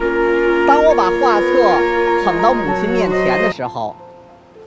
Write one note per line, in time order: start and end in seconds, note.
0.00 1.31 A#3
0.00 0.87 C#4
0.00 0.86 F4
0.00 0.88 A#4
0.86 2.64 F4
0.86 3.07 A#4
0.86 3.09 C#5
1.31 1.75 B3
1.77 2.21 A#3
2.21 2.65 G#3
2.64 3.52 F#3
2.64 3.52 F#4
3.10 3.52 C5
3.10 3.52 D#5